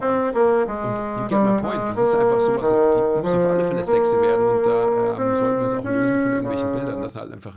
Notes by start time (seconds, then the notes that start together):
0.00 C4
0.34 A#3
0.67 G#3
1.30 G3
1.62 G#3
1.95 A#3
2.60 D#3
3.23 F3
3.85 A#3
5.16 C4
5.83 C#4
6.42 C#3